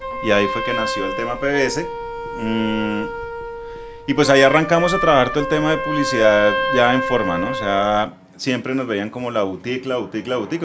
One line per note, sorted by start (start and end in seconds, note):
0.00 1.52 C5
1.52 4.21 A#4
4.21 4.60 C5
4.61 5.37 D5
5.37 8.06 C5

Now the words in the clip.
y ahí fue que nació el tema PBS. Mm, y pues ahí arrancamos a trabajar todo el tema de publicidad ya en forma, ¿no? O sea, siempre nos veían como la boutique, la boutique, la boutique.